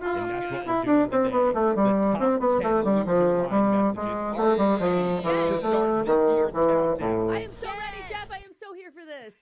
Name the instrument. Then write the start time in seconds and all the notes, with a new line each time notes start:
bassoon
0.00 F4
0.66 E4
0.85 D4
1.11 C4
1.30 B3
1.53 A3
1.75 G3
2.18 C4
2.39 B3
2.63 A3
2.83 G3
3.06 F3
3.50 G3
3.95 G#3
4.36 A3
4.57 G3
4.79 F3
5.23 E3
5.61 A3
6.06 D#3
6.53 E3
6.99 A2